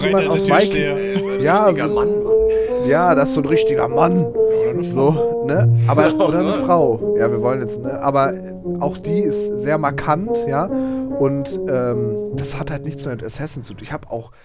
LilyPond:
\new Staff \with { instrumentName = "tuba" } { \time 4/4 \tempo 4 = 146 g1~ | g8 gis4 a4 b4 c'8~ | c'8 a4 ais4 a4 f8~ | f8 ais4 ais,4 dis'4~ dis'16 d'16 |
c'8 ais8 gis2 cis'4 | fis4 f8 fis8 gis2 | cis4 ais4 c'4 cis'4 | fis4 gis4 cis2 | }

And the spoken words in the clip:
man Breiter aus. Viking, Er ist ein Ja, richtiger so- Mann, Mann. ja, das ist so ein richtiger Mann. Ja, oder eine Frau. So, ne? Aber, oder eine Frau. Ja, wir wollen jetzt, ne? Aber auch die ist sehr markant, ja. Und ähm, das hat halt nichts mit Assassin zu tun. Ich habe auch